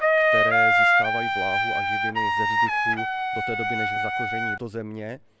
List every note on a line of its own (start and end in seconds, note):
0.00 0.51 D#5
0.51 1.03 F5
1.03 2.11 G5
2.15 2.68 A#5
2.68 2.95 G#5
2.97 4.58 F#5